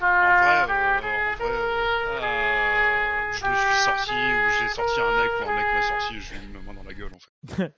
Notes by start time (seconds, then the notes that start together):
0.00 F4
0.67 G4
1.02 G#4
1.39 A#4
2.21 G#4
3.41 G4
4.07 G#4
4.78 A#4
5.45 G#4